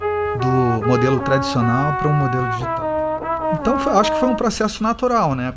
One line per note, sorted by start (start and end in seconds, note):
0.00 0.39 G#4
0.39 0.79 F#4
0.82 1.18 G#4
1.18 1.59 C#4
1.60 2.60 F#4
2.61 2.81 E4
2.81 3.21 D#4
3.22 3.41 E4
3.41 3.60 D#4
3.60 4.00 C#4
4.01 4.42 D#4